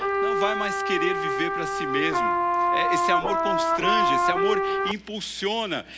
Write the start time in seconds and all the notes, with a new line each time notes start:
0.00 G4
2.13 F4
3.26 E4
3.81 F4
4.35 G4